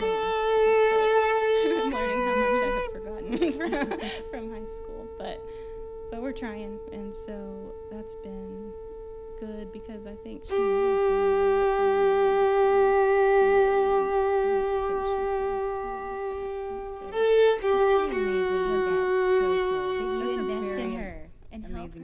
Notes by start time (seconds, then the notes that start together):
0.00 A4
1.92 B4
2.86 A4
10.49 G4
17.11 A4
17.62 G4
18.12 F#4